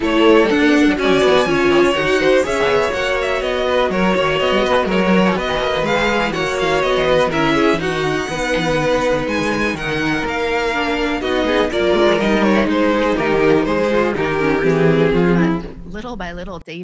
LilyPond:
<<
  \new Staff \with { instrumentName = "violin" } { \time 4/4 \tempo 4 = 123 cis''4 fis''4 gis''2 | fis''4 e''4 fis''8 e''8 dis''4 | cis''4 dis''4 cis''4 dis''4 | f''4 fis''8 f''8 dis''4 e''4 |
fis''2. gis''4 | fis''4 f''2 dis''4 | d''4 dis''8 cis''8 c''4 ais'4 | c''4 ais'4 gis'2 | }
  \new Staff \with { instrumentName = "violin" } { \time 4/4 a'2 d''4 cis''4~ | cis''8 c''8 cis''2~ cis''8 b'8 | ais'8 cis''4 b'8 ais'4 b'4~ | b'4 cis''4. b'8 ais'8 gis'8 |
fis'4 b'2. | ais'2. fis'8 gis'8 | ais'2 dis'2~ | dis'8 f'8 g'2 f'8 e'8 | }
  \new Staff \with { instrumentName = "viola" } { \time 4/4 e'4 d'4 fis'4 f'4 | fis'4 gis'4 fis'2~ | fis'1 | gis'4 fis'2 e'4 |
dis'1~ | dis'2 d'4 dis'4 | f'4 dis'4. gis'8 g'4 | gis'4 dis'8 cis'8 c'2 | }
  \new Staff \with { instrumentName = "cello" } { \time 4/4 a4 d'4 cis'8 b8 cis'4 | dis'4 cis'8 b8 ais4 b4 | fis8 ais8 b4 fis4 b8 ais8 | gis4 ais4 b4 cis'4 |
dis'4 b2 gis4 | dis4 ais2 b4 | ais8 gis8 g4 gis4 dis4 | gis4 dis4 e4 f4 | }
>>